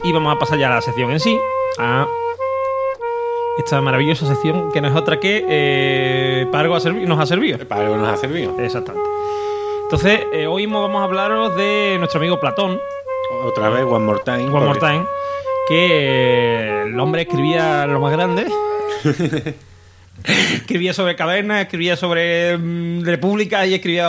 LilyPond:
\new Staff \with { instrumentName = "saxophone" } { \time 4/4 \tempo 4 = 101 ais'2 c''4 ais'4 | c''4 ais'2 gis'4~ | gis'4 fis'2.~ | fis'4 gis'4 fis'4 gis'4~ |
gis'2 cis''2~ | cis''2 c''2 | cis''2 c''4 ais'4 | gis'8 fis'8 f'4 ais'4 gis'4 | }